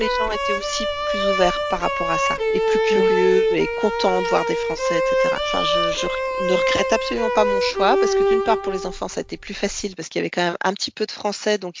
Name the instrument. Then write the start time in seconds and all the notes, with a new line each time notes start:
violin
0.00 B4
0.32 C#5
0.60 D5
1.81 C#5
2.38 A4
3.58 A#4
4.77 C5
5.35 D5
5.96 C5
7.16 B4
7.73 G4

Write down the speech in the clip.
les gens étaient aussi plus ouverts par rapport à ça, et plus curieux, et contents de voir des Français, etc. Enfin, je, je ne regrette absolument pas mon choix, parce que d'une part, pour les enfants, ça a été plus facile, parce qu'il y avait quand même un petit peu de français, donc